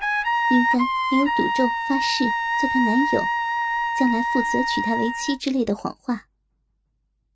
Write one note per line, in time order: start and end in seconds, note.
0.00 0.24 G#5
0.24 0.76 A#5
0.78 1.25 C6
1.25 5.39 A#5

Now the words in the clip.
应该还有赌咒、发誓做他男友，将来负责娶她为妻之类的谎话。